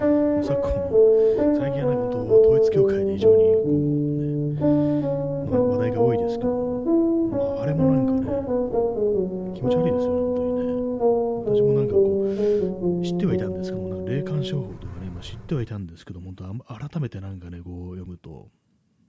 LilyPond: \new Staff \with { instrumentName = "tuba" } { \time 4/4 \tempo 4 = 131 d'4 cis'4 a4 d'8 cis'8 | b4 a4 g4 a4 | d2 d'4 cis'4 | b4 ais4 b4 e'4 |
cis'4 c'4 cis'8 b8 ais8 gis8 | fis4 b2. | ais4 gis4 g4 gis8 fis8 | f4 fis2. | }